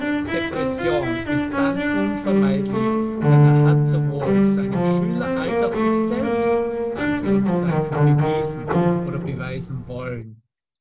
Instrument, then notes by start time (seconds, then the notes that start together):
double bass
0.00 D4
0.27 E4
0.53 C4
0.78 F4
1.02 E4
1.26 D4
1.51 C#4
1.75 D4
2.23 G3
2.73 A3
3.22 D3
4.24 G3
4.73 F3
5.21 C4
5.47 A#3
5.74 A3
6.22 A#3
6.98 D4
7.23 G3
7.46 F3
7.69 D#3
7.95 D3
8.19 D#3
8.73 F3